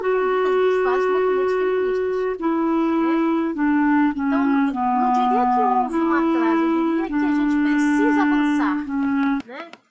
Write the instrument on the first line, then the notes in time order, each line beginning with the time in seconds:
clarinet
0.00 F#4
2.39 E4
3.55 D4
4.13 C#4
4.71 B3
5.89 E4
7.08 D4
8.84 C#4